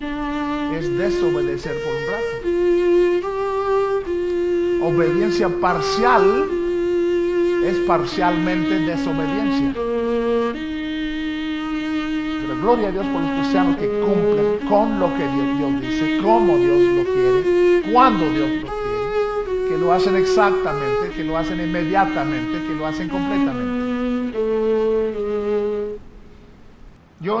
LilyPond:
\new Staff \with { instrumentName = "viola" } { \time 4/4 \tempo 4 = 74 d'4 f'4 ais'4 f'4 | g'4 f'2 g'4 | f'2 dis'4 cis'4 | ais4 dis'2. |
cis'4 gis4 cis'4. dis'8 | f'4 fis'8 f'8 dis'4 gis'4 | fis'4. gis'8 dis'2~ | dis'8 cis'8 b4 a4 gis4 | }